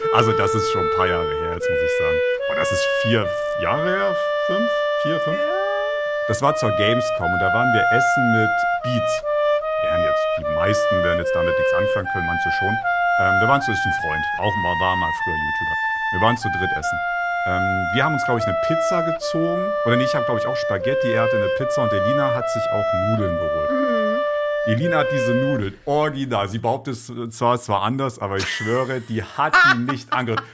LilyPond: \new Staff \with { instrumentName = "clarinet" } { \time 4/4 \tempo 4 = 75 a'2 b'4 cis''4 | d''1 | dis''4 f''2 dis''8 d''8 | dis''4 d''4 c''4 g''4 |
f''4 g''8 gis''8 ais''4 a''4~ | a''8 g''8 f''2 e''4 | d''2 c''4 d''4 | e''4 d''2 c''4 | }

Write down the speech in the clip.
Also, das ist schon ein paar Jahre her, jetzt muss ich sagen. Oh, das ist vier Jahre her? Fünf? Vier, fünf? Das war zur Gamescom und da waren wir essen mit Beats. Wären jetzt, die meisten werden jetzt damit nichts anfangen können, manche schon. Ähm, wir waren zu, ist ein Freund, auch mal, war mal früher YouTuber. Wir waren zu dritt essen. Ähm, wir haben uns, glaube ich, eine Pizza gezogen. Oder nee, ich habe, glaube ich, auch Spaghetti. Er hatte eine Pizza und Elina hat sich auch Nudeln geholt. Elina hat diese Nudeln original. Sie behauptet es zwar, zwar anders, aber ich schwöre, die hat die nicht angehört.